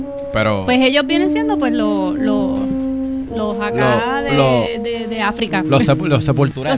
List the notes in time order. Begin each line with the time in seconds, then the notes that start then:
0.00 C#4
1.07 D4
2.16 C4
3.30 A#3
5.47 D#3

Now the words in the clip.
Pero. Pues ellos vienen siendo pues los los los acá Lo- de, lo- de, de África. los, sepu- los sepultureros.